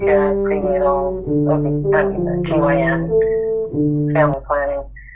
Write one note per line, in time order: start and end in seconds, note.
0.00 0.61 G3
0.61 1.23 F#3
1.26 1.83 D3
1.83 2.14 G3
2.16 2.47 F3
2.47 3.08 E3
3.08 3.70 A3
3.73 4.34 D3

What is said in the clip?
care, prenatal, OB, I mean, GYN, family planning,